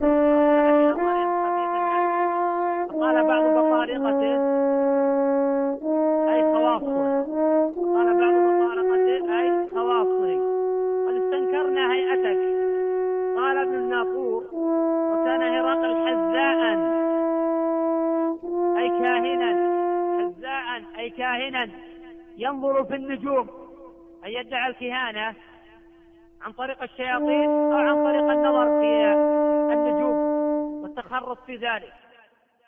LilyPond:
\new Staff \with { instrumentName = "horn" } { \time 4/4 \tempo 4 = 62 d'4 f'2 dis'4 | cis'2 dis'4 cis'8 dis'8 | f'4 fis'8 f'8 fis'2~ | fis'2. e'4~ |
e'2. f'4~ | f'4 e'2.~ | e'1 | d'1 | }